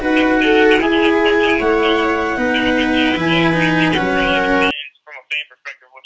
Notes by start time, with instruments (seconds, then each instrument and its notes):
0.00 tuba D#4, cello F#4, viola B4, clarinet F#5
0.43 viola A4
0.78 tuba E4, cello E4, viola G#4, clarinet G#5
1.59 tuba A3, viola C#5, clarinet F#5
2.36 tuba B3, cello D#4, viola B4
3.15 tuba E3, cello E4, clarinet G#5
3.53 cello D#4
3.94 tuba F#3, cello C#4, clarinet F#5
4.34 viola A#4